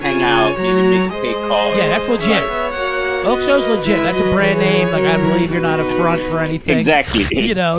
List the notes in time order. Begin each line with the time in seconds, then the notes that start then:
0.00 C#3 F4 C#5 G#5
0.55 F#3 F#4 A#5
1.09 G#3 G#4 C5 D#5
2.19 C#4 C#5 E5
2.47 B3
2.70 A#3 F#4 F#5
3.27 B3 B4 D#5
3.55 A#3
3.84 G#3 E4 E5
4.10 F#3 F#4 D#5
4.37 E3 G#4 C#5
4.91 F#3 F#4 A#4
5.18 E4
5.47 B2 D#4 F#4 B4